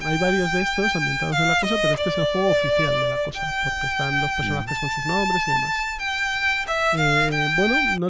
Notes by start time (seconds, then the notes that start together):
0.00 G5
1.32 F5
1.62 D#5
1.97 D5
3.34 G5
4.67 A5
5.98 G5
6.67 E5
6.97 F5
7.31 G5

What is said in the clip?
Hay varios de estos ambientados en la cosa, pero este es el juego oficial de la cosa, porque están los personajes con sus nombres y demás. Eh, bueno, no